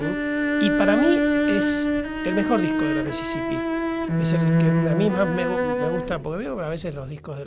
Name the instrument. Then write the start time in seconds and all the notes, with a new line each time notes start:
cello
0.00 D4
2.04 D#4
3.08 E4
4.08 E3
5.08 B3